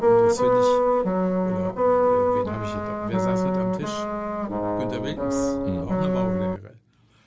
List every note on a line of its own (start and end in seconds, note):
0.00 0.34 A#3
0.35 1.03 B3
1.03 1.72 F#3
1.75 2.44 B3
2.44 3.11 G#3
3.11 3.80 F#3
3.81 4.48 G#3
4.48 5.15 G#2
5.15 5.84 C#3
5.88 6.56 F#3